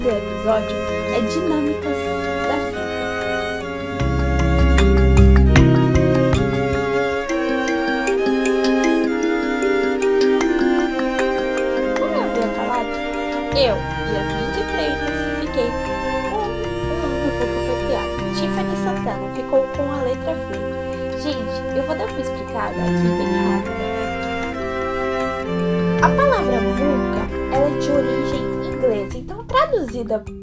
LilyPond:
<<
  \new Staff \with { instrumentName = "violin" } { \time 4/4 \tempo 4 = 66 dis''2 f''4 fis''4 | f''2 dis''4 f''4 | g''4 gis''4 f''4 g''4~ | g''4 f''2 g''4~ |
g''4 a''4 ais''2~ | ais''4 g''2.~ | g''4 a''4 f''4 e''4 | d''2 c''2 | }
  \new Staff \with { instrumentName = "violin" } { \time 4/4 c''2 cis''4 dis''4 | cis''2 ais'8 c''8 cis''4~ | cis''4 dis''4 ais'2 | c''2 ais'2~ |
ais'4 c''4 d''2~ | d''4 c''2.~ | c''2. g'4 | a'4 g'8 f'8 e'2 | }
  \new Staff \with { instrumentName = "viola" } { \time 4/4 gis'1~ | gis'2 fis'4 gis'4 | ais'4 gis'2 g'8 f'8 | dis'2 d'4 dis'4~ |
dis'2 f'2~ | f'4 e'2.~ | e'4 f'4 c'2~ | c'4 b4 g2 | }
  \new Staff \with { instrumentName = "cello" } { \time 4/4 gis2 cis'4 c'4 | cis'2 dis'4 cis'4 | c'8 ais8 c'4 d'4 dis'8 d'8 | c'8 ais8 gis4 ais4 dis4 |
dis'8 d'8 c'4 ais2 | g4 c'2.~ | c'4 f8 g8 a8 ais8 c'4 | f4 g4 c2 | }
>>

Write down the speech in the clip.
do episódio é Dinâmicas da Vida. Como eu havia falado, eu, Yasmin de Freitas, fiquei como o mundo VUCA foi criado. Tiffany Santana ficou com a letra V. Gente, eu vou dar uma explicada aqui bem rápida. A palavra VUCA ela é de origem inglesa, então traduzida